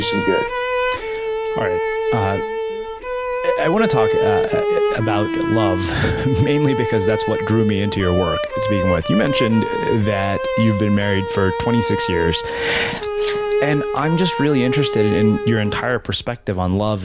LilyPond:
\new Staff \with { instrumentName = "violin" } { \time 4/4 \tempo 4 = 120 ais'4 b'4 a'2~ | a'2 b'4. a'8~ | a'4 gis'4 e'2 | a'1 |
d''4 c''4 d''8 c''8 ais'4 | c''2 ais'2~ | ais'2 gis'2 | ais'4 gis'2. | }